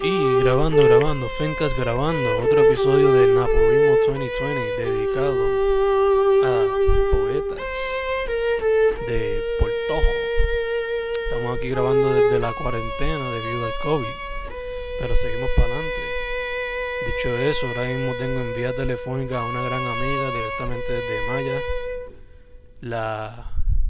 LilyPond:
\new Staff \with { instrumentName = "viola" } { \time 4/4 \tempo 4 = 87 g'4 a'8 c''4. b'8 a'8 | g'4 a'4 b'4 g'4~ | g'2. c''4 | ais'8 a'8 ais'2.~ |
ais'4 gis'4 cis''2~ | cis''4 b'2.~ | b'1 | cis''2 b'2 | }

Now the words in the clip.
Y grabando, grabando, Fencas grabando, otro episodio de Naporimo 2020 dedicado a poetas de Portojo. Estamos aquí grabando desde la cuarentena debido al COVID, pero seguimos para adelante. Dicho eso, ahora mismo tengo en vía telefónica a una gran amiga directamente desde Maya. La,